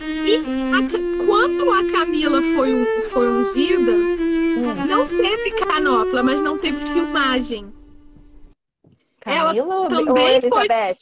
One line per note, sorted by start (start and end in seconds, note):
0.00 0.43 D#4
0.43 0.87 C4
0.90 2.22 F4
2.22 2.62 E4
2.62 3.06 A4
3.11 3.54 G4
3.54 4.17 F4
4.17 4.61 E4
4.64 4.75 D4
4.76 4.86 C#4
4.86 5.08 D4
5.09 5.31 F4
5.32 5.51 A#4
5.51 5.62 A4
5.63 5.73 G4
5.73 6.16 F#4
6.16 6.61 G4
6.64 7.52 D4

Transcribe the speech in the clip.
e a, quando a Camila foi, foi ungida, hum. não teve canopla, mas não teve filmagem. Camila ela também foi,